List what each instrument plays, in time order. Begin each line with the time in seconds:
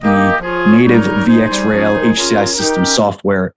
0.00 bassoon D#3, clarinet A#3, oboe G4, flute D#5
0.38 bassoon F3, clarinet F4, oboe G#4
0.46 flute C#5
0.82 bassoon G3, clarinet D#4, oboe A#4
1.27 bassoon G#3, oboe G#4, flute C5
1.49 bassoon G3
1.71 bassoon F3, clarinet C#4, flute C#5
1.90 bassoon D#3, clarinet D#4, flute C5
2.14 bassoon C#3, clarinet F4, flute A#4
2.55 bassoon D#3, clarinet D#4, oboe G4
2.78 clarinet C#4